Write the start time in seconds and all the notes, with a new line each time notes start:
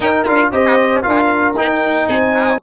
0.00 D#4 A#4 G5
0.26 D4 F4 F5
0.51 C4 G4 C5 D#5
1.02 D4 F4 A#4 F5
1.54 D#4 G5
2.08 C4 C5 G#5